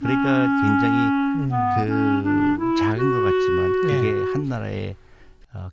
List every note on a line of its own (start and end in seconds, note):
0.00 1.47 C#4
1.47 1.85 B3
1.85 2.22 C#4
2.22 2.56 D4
2.56 2.93 E4
2.95 4.43 F#4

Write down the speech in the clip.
그러니까 굉장히 음. 그 작은 것 같지만 그게 네. 한 나라의 어,